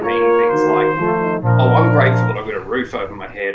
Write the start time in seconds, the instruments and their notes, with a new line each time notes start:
0.00 trombone A#3, tuba A#3, horn F4, trumpet C#5
0.48 tuba D#3, horn F#4, trumpet C5
0.96 tuba F3, trombone A3, horn F4
1.20 horn D#4
1.41 tuba A#2, trombone F3, horn D4, trumpet A#4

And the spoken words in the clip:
mean things like, oh, I'm grateful that I've got a roof over my head.